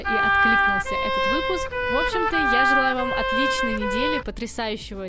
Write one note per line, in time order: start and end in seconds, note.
0.03 0.84 G4
0.84 1.69 C5
1.71 2.11 B4
2.11 2.31 A4
2.31 2.94 G4
2.97 3.80 C5
3.80 4.22 B4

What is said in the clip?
и откликнулся этот выпуск. В общем-то, я желаю вам отличной недели, потрясающего